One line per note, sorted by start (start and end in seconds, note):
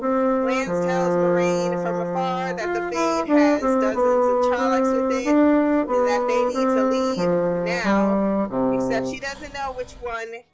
0.00 0.65 C4
0.66 2.60 F3
2.60 2.92 F4
2.93 3.26 E4
3.27 3.60 D4
3.60 3.93 C4
3.93 4.57 B3
4.57 5.22 C4
5.24 5.87 D4
5.87 6.52 B3
6.53 7.16 C4
7.16 7.81 F3
7.83 8.48 G3
8.49 9.14 C3